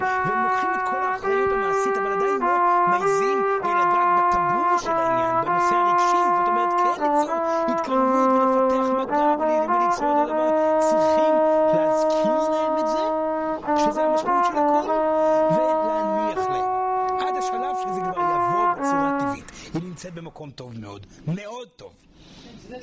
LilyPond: \new Staff \with { instrumentName = "trombone" } { \time 4/4 \tempo 4 = 99 fis'2 g'2 | f'4 g'4 f'2 | e'4 f'2~ f'8 d'8 | e'4 c'2 d'8 dis'8 |
f'8 d'8 dis'2.~ | dis'2~ dis'8 d'8 dis'8 f'8 | d'8 dis'2~ dis'8 fis'4~ | fis'2 f'4 cis'4 | }